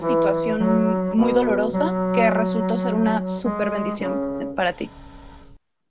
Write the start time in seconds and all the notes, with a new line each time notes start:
0.00 E3
0.59 F#3
1.16 B2
1.72 F#3
3.43 G#3
3.98 C#3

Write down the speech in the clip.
situación muy dolorosa que resultó ser una súper bendición para ti?